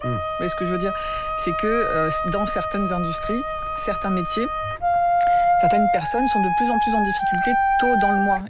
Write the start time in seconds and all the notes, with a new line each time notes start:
0.00 D#5
4.79 F5
5.98 G#5
7.18 G5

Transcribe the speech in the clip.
Mmh. Vous voyez ce que je veux dire? C'est que euh, dans certaines industries, certains métiers certaines personnes sont de plus en plus en difficulté tôt dans le mois.